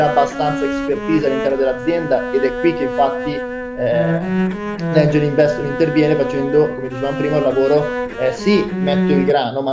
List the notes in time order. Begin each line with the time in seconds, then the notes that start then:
0.00 B3
0.32 C#4
0.93 G#3
1.21 A3
1.50 B3
3.91 E3
4.21 F#3
4.52 G#3
4.78 E3
5.11 B3
6.91 C4
7.51 C#4
7.78 B3
8.12 A#3
8.38 G#3
8.71 F#3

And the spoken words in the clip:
abbastanza expertise all'interno dell'azienda ed è qui che infatti eh, l'angel investor interviene facendo, come dicevamo prima, il lavoro, eh, sì, metto il grano, ma